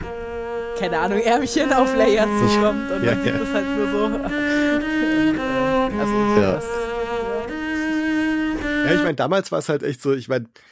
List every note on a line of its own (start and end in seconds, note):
0.02 1.61 A#3
1.61 2.14 C4
2.18 2.67 G#3
2.67 4.27 C#4
4.29 4.81 D4
4.81 5.34 D#4
5.37 5.91 C4
5.91 6.44 G#3
6.44 7.48 A#3
7.48 8.55 D#4
8.61 9.08 D4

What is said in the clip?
keine Ahnung, Ärmchen auf Leia zukommt und man sieht das halt nur so. Und äh, also Ja. das, ja. Ja, ich meine, damals war es halt echt so, ich meine,